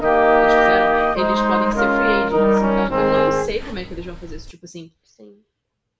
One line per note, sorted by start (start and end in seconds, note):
0.00 1.15 D#3
0.00 1.15 A#3
0.00 1.16 G4
0.00 1.15 D#5
1.15 1.73 G#3
1.15 2.31 G#3
1.15 1.74 D#4
1.15 1.73 C5
1.74 2.31 C#3
1.74 2.30 F4
1.74 2.90 A#4
2.30 2.87 D#3
2.30 2.88 G3
2.30 2.59 D#4
2.61 2.89 C#4
2.87 3.45 G#2
2.87 3.46 D#3
2.87 3.47 C4
2.93 3.51 G#4